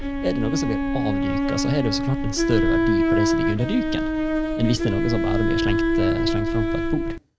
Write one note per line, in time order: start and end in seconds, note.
0.00 2.36 C#4
2.36 3.56 E4
3.57 4.77 D#4
4.77 7.17 E4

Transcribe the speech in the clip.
Er det noe som blir avduka, så har det jo så klart en større verdi på det som ligger under duken enn hvis det er noe som bare blir slengt, eh, slengt fram på et bord.